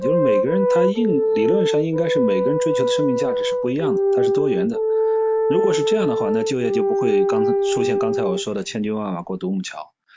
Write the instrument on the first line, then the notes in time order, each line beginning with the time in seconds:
horn
0.00 C5
0.46 B4
0.94 A4
1.92 B4
3.78 G4
4.72 A4
6.58 G4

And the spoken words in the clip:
就是每个人他应理论上应该是每个人追求的生命价值是不一样的，它是多元的。如果是这样的话，那就业就不会刚才出现刚才我说的千军万马过独木桥。